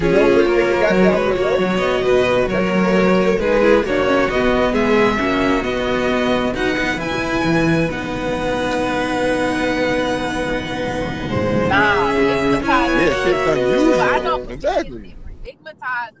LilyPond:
<<
  \new Staff \with { instrumentName = "violin" } { \time 4/4 \tempo 4 = 133 cis''1 | dis''4. cis''2 b'8~ | b'8 cis''4 dis''4 e''4.~ | e''8 dis''2 fis''4 gis''8~ |
gis''4. fis''2~ fis''8~ | fis''1~ | fis''2 e''2 | gis''4 fis''8 e''8 dis''2 | }
  \new Staff \with { instrumentName = "violin" } { \time 4/4 gis'4 ais'4. b'8 cis''4~ | cis''8 b'4 ais'2 gis'8~ | gis'8 fis'2 gis'4 fis'8~ | fis'2~ fis'8 b'4.~ |
b'1~ | b'1~ | b'4 c''4 gis'2 | cis''2 b'2 | }
  \new Staff \with { instrumentName = "viola" } { \time 4/4 f'2 fis'2~ | fis'2.~ fis'8 dis'8 | e'8 d'8 cis'8 b2 cis'8~ | cis'8 b2 fis'8 dis'8 e'8~ |
e'4. dis'2~ dis'8~ | dis'1~ | dis'2 cis'2 | e'4 fis'2. | }
  \new Staff \with { instrumentName = "cello" } { \time 4/4 cis'4 ais4 fis8 gis8 ais8 fis8 | b8 b,4 fis2 gis8~ | gis8 ais4 b4 gis4 ais8~ | ais8 b2 dis'8 b8 e'8~ |
e'8 e4 b2~ b8~ | b1~ | b4 gis4 cis'4 cis4 | cis'8 b8 ais4 b2 | }
>>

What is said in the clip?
know what a nigga got down below that you willing to deal with nigga in this bullshit. Nah, dickmatized. Yeah, shit's unusual. But I know Exactly. Dickmatized.